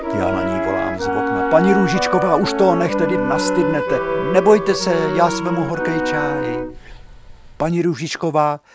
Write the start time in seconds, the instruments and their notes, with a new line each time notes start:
0.00 bassoon C#4, clarinet E4, oboe A#4, flute E5
0.50 oboe G#4
0.97 bassoon A#3, clarinet C#4, oboe F#4, flute F#5
1.91 bassoon B3, clarinet B3, flute D5
2.39 bassoon A3, clarinet C#4, flute C#5
2.85 bassoon G3, clarinet D4, flute B4, oboe B4
3.34 bassoon F#3
3.85 bassoon E3, clarinet G4, flute C#5
4.78 bassoon F#3, clarinet F#4, oboe A#4
5.24 clarinet E4
5.72 bassoon B2, clarinet D#4, oboe F#4, flute B4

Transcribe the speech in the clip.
Já na ní volám z okna. Paní Růžičková, už to nechte, teď nastydnete. Nebojte se, já svemu horkej čaj. Paní Růžičková,